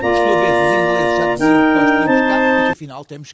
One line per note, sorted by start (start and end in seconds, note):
0.00 1.39 A#3
0.00 1.36 F4
0.00 1.38 D5
0.00 1.37 A#5
1.37 2.73 D#4
1.37 1.73 D#4
1.37 2.06 A#4
1.37 2.06 G5
1.73 2.07 D4
2.06 2.73 C4
2.06 2.73 C5
2.06 2.73 A5